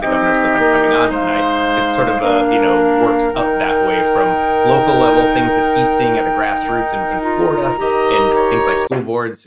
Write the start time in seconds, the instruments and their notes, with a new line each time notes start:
0.00 bassoon C4, clarinet D#4, oboe G4, flute D#5
0.58 bassoon A#3
1.10 bassoon G#3, oboe C5, flute F5
2.21 bassoon A#3, clarinet D4, oboe A#4
3.32 bassoon D#3, clarinet D#4, flute G5
6.67 bassoon D#4
7.21 clarinet F4, flute A#5
7.77 bassoon D#3, clarinet G4, oboe D#5
8.34 oboe C#5